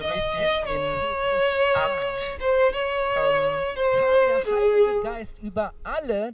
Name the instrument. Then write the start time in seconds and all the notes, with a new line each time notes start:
violin
0.00 D#5
0.65 C#5
2.40 C5
2.72 C#5
3.75 C5
4.44 G#4